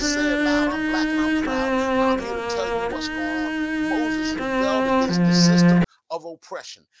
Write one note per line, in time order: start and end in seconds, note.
0.00 0.70 D4
0.70 1.43 D#4
1.45 2.19 C4
2.19 2.90 A#3
2.90 4.37 D#4
4.38 5.08 C4
5.08 5.81 F3